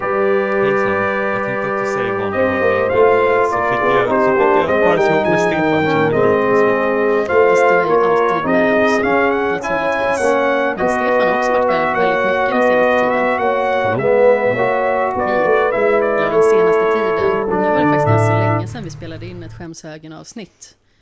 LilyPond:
<<
  \new Staff \with { instrumentName = "trumpet" } { \time 4/4 \tempo 4 = 103 d''1 | dis''4 f''4 d''4 c''4 | dis''8 g''8 gis''8 g''4 dis''4.~ | dis''8 f''4 cis''4 dis''4 f''8 |
fis''8 gis''4 fis''4 dis''4. | e''8 fis''4 dis''4 e''8 fis''4 | e''2 d''4 e''8 d''8 | cis''2 d''4 e''4 | }
  \new Staff \with { instrumentName = "horn" } { \time 4/4 b'1 | c''2 ais'8 gis'8 g'4 | c''8 ais'8 gis'8 ais'4. gis'4~ | gis'8 c''4 ais'4 gis'4.~ |
gis'8 cis''2 b'4.~ | b'8 cis''4 b'4. cis''4 | b'4 cis''4 b'2 | a'1 | }
  \new Staff \with { instrumentName = "trombone" } { \time 4/4 g'1~ | g'4 f'2 dis'8 d'8 | c'16 d'16 dis'4. cis'8 c'4.~ | c'8 f'2 dis'4 cis'8~ |
cis'8 e'4 cis'4 fis'4.~ | fis'1 | b4 fis'2 e'4~ | e'2 d'2 | }
  \new Staff \with { instrumentName = "tuba" } { \time 4/4 g1 | c'8 ais8 a4 ais8 b8 c'8 ais8 | gis8 g8 f8 dis4 gis4.~ | gis8 a4 ais4 c'4 cis'8~ |
cis'4. ais4 b4.~ | b8 ais4 b4. ais4 | gis4 ais4 b8 a8 gis4 | a4. g8 fis8 d8 a,4 | }
>>